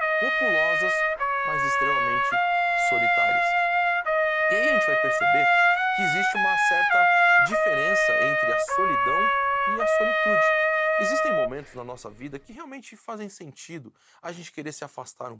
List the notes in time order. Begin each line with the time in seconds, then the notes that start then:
0.00 D#5
1.19 C#5
2.31 F5
4.05 D#5
5.20 F5
5.76 F#5
6.34 G#5
6.89 F5
7.51 D#5
8.68 C#5
9.79 D#5